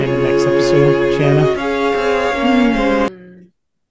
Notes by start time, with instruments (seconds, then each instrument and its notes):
0.00 cello C#3, viola F4, violin G#4 C#5
1.19 viola F#4, violin D#5
1.54 cello C#4, viola G#4, violin C#5 F5
1.95 cello C4
2.32 cello A#3, viola C#4
2.74 cello G#3, violin C5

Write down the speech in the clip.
in the next episode, Gianna? Hmm.